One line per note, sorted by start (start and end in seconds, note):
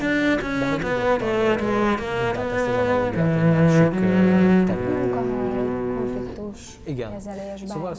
0.00 0.39 D4
0.41 0.80 C#4
0.82 1.20 B3
1.20 1.59 A3
1.59 1.98 G#3
1.98 2.35 A#3
2.35 3.13 B3
3.15 3.91 E3
3.91 4.69 F#3
4.71 6.27 B2